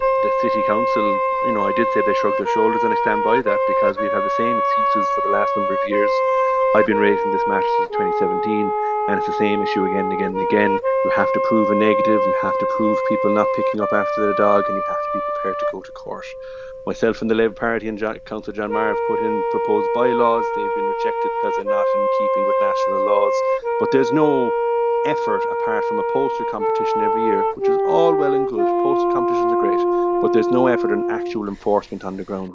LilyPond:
\new Staff \with { instrumentName = "saxophone" } { \time 4/4 \tempo 4 = 61 c''2~ c''8 ais'4 c''8 | cis''2 c''4 ais'4 | gis'2~ gis'8 ais'8 c''4~ | c''2 d''2 |
c''2. ais'4~ | ais'2 c''2 | ais'2. a'4 | g'4 f'2. | }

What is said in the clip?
the city council, you know, I did say they shrugged their shoulders, and I stand by that because we've had the same excuses for the last number of years. I've been raising this matter since 2017, and it's the same issue again and again and again. You have to prove a negative, you have to prove people not picking up after their dog, and you have to be prepared to go to court. Myself and the Labour Party and John, Councillor John Maher have put in proposed bylaws. They've been rejected because they're not in keeping with national laws. But there's no effort apart from a poster competition every year, which is all well and good. Poster competitions are great, but there's no effort in actual enforcement on the ground.